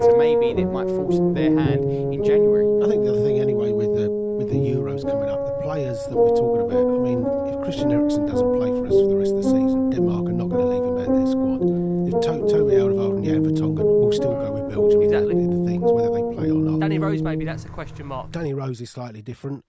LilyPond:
\new Staff \with { instrumentName = "tuba" } { \time 4/4 \tempo 4 = 110 ais4 fis4 f8 dis8 cis4 | gis1~ | gis16 cis4 cis'2 ais8.~ | ais16 b4 cis'4 d'4 b8.~ |
b16 g4 c'4 f4 b8.~ | b16 c'4 f4 ais8 gis8 g8.~ | g16 dis4 gis8. cis'4 gis4 | f4 ais4 dis2 | }